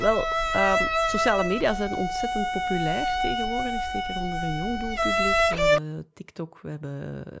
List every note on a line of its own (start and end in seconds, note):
0.00 1.64 E5
1.64 4.97 F#5
4.97 5.52 E5
5.57 5.78 D5